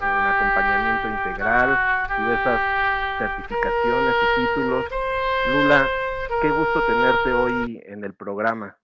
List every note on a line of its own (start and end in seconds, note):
0.00 1.39 G4
1.39 2.08 F#4
2.08 3.48 G4
3.50 4.89 A#4
4.90 6.29 C5
6.29 7.67 A#4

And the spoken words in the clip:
en acompañamiento integral, diversas certificaciones y títulos. Lula, qué gusto tenerte hoy en el programa.